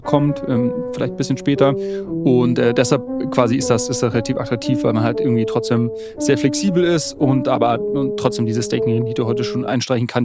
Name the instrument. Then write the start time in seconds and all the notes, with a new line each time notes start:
tuba
0.04 D4
0.26 C#4
0.52 B3
1.03 F#3
1.55 G3
2.06 E3
2.57 B3
3.06 C4
3.59 B3
4.11 C#4
4.63 D4
5.12 A3
6.17 D4
6.64 C#4
7.19 D4
7.72 G#3
8.75 A3
9.22 G#3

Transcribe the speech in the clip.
kommt, ähm, vielleicht ein bisschen später. Und äh, deshalb quasi ist das, ist das relativ attraktiv, weil man halt irgendwie trotzdem sehr flexibel ist und aber und trotzdem diese Staking-Rendite heute schon einstreichen kann.